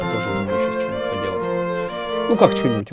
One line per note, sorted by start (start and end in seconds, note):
0.00 0.24 F3
0.00 0.46 C4
0.00 0.23 A4
0.00 0.46 F5
0.24 0.48 G3
0.24 0.44 A#4
0.44 2.36 F4
0.44 1.15 C5
0.44 0.91 C5
0.50 0.95 A3
0.91 1.40 A#3
0.91 1.39 D5
1.18 1.65 A#4
1.40 1.87 F3
1.40 1.88 C5
1.66 1.89 A4
1.88 2.10 A#3
1.88 2.81 A#4
1.88 2.35 D5
2.10 2.33 A3
2.35 2.81 G3
2.35 2.81 G4
2.35 2.81 D#5